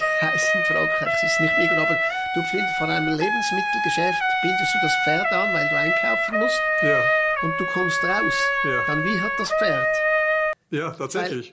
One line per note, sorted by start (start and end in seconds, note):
0.00 1.05 D#5
1.05 2.10 E5
2.10 3.15 F#5
3.20 4.21 G#5
4.21 5.24 F#5
5.24 6.29 E5
6.32 7.35 D#5
7.35 9.46 C#5
9.49 10.53 D#5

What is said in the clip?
heißt in Frankreich, es ist nicht Migros, aber du findest vor einem Lebensmittelgeschäft, bindest du das Pferd an, weil du einkaufen musst. Ja. Und du kommst raus. Ja. Dann wie hat das Pferd? Ja, tatsächlich.